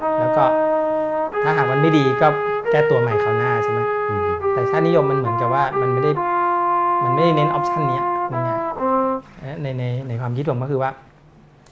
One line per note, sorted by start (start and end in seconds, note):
0.00 1.31 D#4
1.32 2.64 G#4
2.64 3.08 A#4
3.10 4.40 G#4
4.40 5.24 G4
5.24 5.68 F4
5.72 6.16 G4
6.16 8.31 F4
8.31 8.75 E4
8.78 9.22 C4